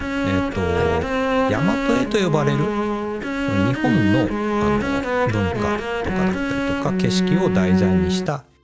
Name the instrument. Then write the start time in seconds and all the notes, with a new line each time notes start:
cello
0.00 C#4
0.52 A#3
1.02 C4
1.55 C#4
2.05 G#3
3.23 C#4
3.74 D#4
4.29 G#3
4.81 C#4
5.03 B3
5.30 A#3
5.55 G#3
5.78 A#3
6.08 F#3
6.33 C#4
6.86 F#3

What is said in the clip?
えっ、と、はい大和絵と呼ばれる日本の,、あの文化とかだったりとか、景色を題材にした